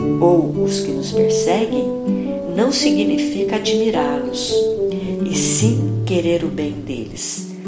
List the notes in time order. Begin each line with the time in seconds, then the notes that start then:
0.00 D3
0.55 G3
1.12 A3
1.69 B3
2.24 C#4
2.80 D4
3.35 G3
3.64 A3
3.92 B3
4.49 A3
4.76 G3
5.05 F#3
5.32 D3
5.59 A2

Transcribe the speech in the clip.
ou os que nos perseguem não significa admirá-los, e sim querer o bem deles,